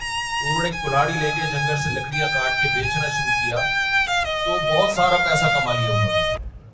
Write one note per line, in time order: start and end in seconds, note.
0.00 0.71 A#5
0.72 2.12 G#5
2.12 2.82 G5
2.82 3.52 G#5
3.56 4.07 G5
4.07 4.24 F5
4.24 4.94 D#5
4.95 5.66 F5
5.66 6.37 D#5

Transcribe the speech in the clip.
تو انہوں نے کلاڑی لے کے جنگل سے لکڑیاں کاٹ کے بیچنا شروع کیا تو بہت سارا پیسہ کما لیا انہوں نے